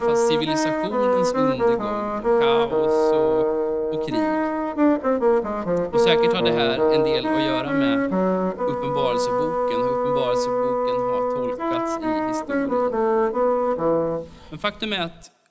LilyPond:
\new Staff \with { instrumentName = "bassoon" } { \time 4/4 \tempo 4 = 135 ais4 dis'4 b4 c'8 ais8 | gis4 ais4 dis2~ | dis4~ dis16 dis'4. d'8 c'8 ais16~ | ais16 gis8 f8 ais4 ais,4 dis8.~ |
dis16 dis'4 cis'4 fis4 b8.~ | b1~ | b2 e'4 dis'4 | cis'8 b8 a4 b4 e4 | }